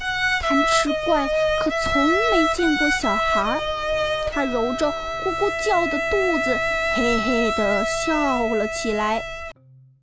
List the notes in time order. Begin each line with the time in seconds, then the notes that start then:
0.00 F#5
0.42 E5
0.87 D#5
1.70 E5
2.58 F#5
3.02 E5
3.43 D#5
4.32 E5